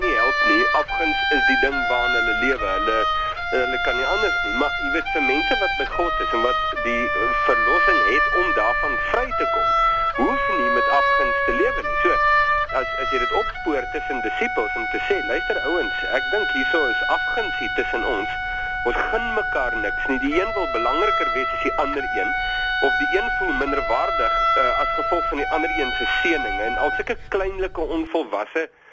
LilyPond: \new Staff \with { instrumentName = "oboe" } { \time 4/4 \tempo 4 = 71 d''4 g''4 f''4 dis''4 | f''2 g''4 dis''4 | d''2. e''4 | cis''2 d''4 e''4 |
fis''1~ | fis''1 | e''2 fis''2 | e''2 fis''2 | }